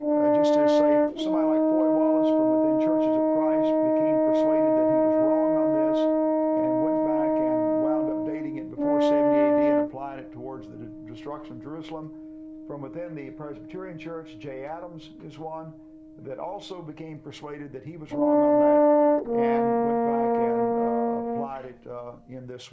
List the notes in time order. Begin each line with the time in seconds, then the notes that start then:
0.00 D4
1.16 D#4
8.76 D4
9.89 D#4
18.11 D4
19.25 A#3